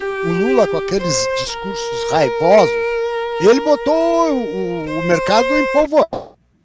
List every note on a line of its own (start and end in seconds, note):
0.00 0.96 G4
0.98 1.47 C5
1.47 4.86 A#4
4.86 5.84 C5